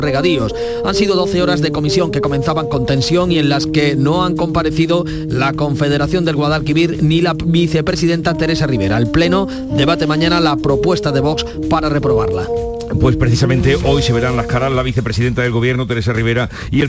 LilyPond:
\new Staff \with { instrumentName = "tuba" } { \time 4/4 \tempo 4 = 130 c'4 ais4 g4 d4 | g8 gis8 ais2 dis4~ | dis1~ | dis1~ |
dis2 dis'4 d'4 | c'4 d'4 dis'4 gis4 | ais4 dis4 a4 ais4 | dis4 f4 ais2 | }